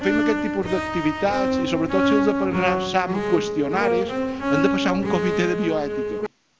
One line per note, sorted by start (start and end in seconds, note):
0.00 0.62 D4
0.65 1.28 D#4
1.28 1.89 C4
1.89 2.51 C#4
2.52 3.13 F#3
3.13 3.75 G#3
3.77 4.08 A#3
4.08 4.39 C4
4.39 5.02 C#4
5.03 6.26 G#3